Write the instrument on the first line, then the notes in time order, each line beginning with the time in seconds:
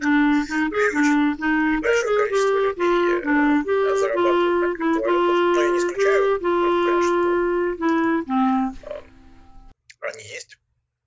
clarinet
0.00 D4
0.47 D#4
0.70 G#4
0.90 D4
1.38 D#4
1.82 A#4
2.04 G#4
2.29 G4
2.76 F4
3.22 D4
3.64 G4
4.13 F4
4.77 E4
5.04 F4
5.94 G4
6.40 F4
7.77 E4
8.26 C4